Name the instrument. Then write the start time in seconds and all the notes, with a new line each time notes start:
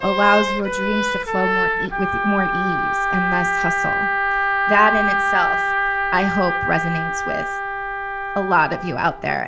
oboe
0.00 C5
0.64 B4
1.26 A4
1.90 G4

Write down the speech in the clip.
allows your dreams to flow more e- with more ease and less hustle. That in itself i hope resonates with a lot of you out there